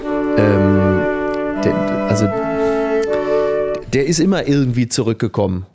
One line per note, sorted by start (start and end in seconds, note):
0.00 1.54 D3
0.00 2.28 D4
0.00 1.54 F#4
0.00 1.53 D5
1.53 2.28 G3
1.53 2.31 B4
1.53 3.05 E5
2.28 3.04 A3
2.28 3.06 C#4
2.28 3.83 A4
3.05 3.81 D3
3.05 3.82 F#4
3.05 3.82 D5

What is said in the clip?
Ähm, denn, also der ist immer irgendwie zurückgekommen.